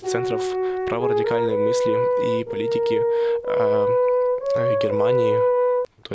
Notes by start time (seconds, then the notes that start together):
0.02 F#4
0.99 G#4
1.23 A#4
1.48 B4
2.46 A#4
3.43 B4
4.40 C#5
4.88 B4